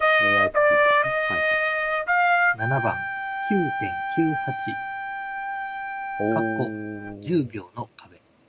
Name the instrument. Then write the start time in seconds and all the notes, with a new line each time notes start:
trumpet
0.00 D#5
0.54 D5
1.03 D#5
2.06 F5
2.57 G5